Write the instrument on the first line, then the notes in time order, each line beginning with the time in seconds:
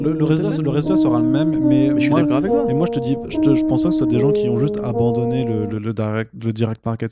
tuba
0.00 D#3
0.85 D#4
1.61 D4
2.46 A#3
3.33 D#4
4.12 G#3
4.93 A#3